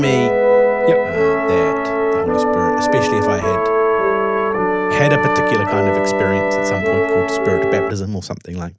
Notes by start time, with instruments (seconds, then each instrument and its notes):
0.00 tuba G#3, trombone B3, horn B4, trumpet E5
1.11 tuba A3, trombone C#4, horn A4
2.24 tuba B3, trombone D4, trumpet D5
2.84 horn G#4
3.40 tuba A3, trombone E4, horn A4, trumpet C#5
3.98 tuba G3
4.53 tuba F#3, trombone D4, trumpet D5
5.66 tuba G3, horn B4, trumpet E5
6.80 tuba A3, trombone C#4, horn A4
7.37 horn G4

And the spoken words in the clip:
me. Yep. Uh, that the Holy Spirit, especially if I had had a particular kind of experience at some point called spirit baptism or something like